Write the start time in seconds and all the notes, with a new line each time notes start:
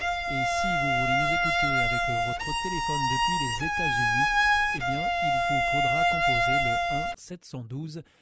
0.00 F5
2.39 A#5
3.59 G#5
4.80 F5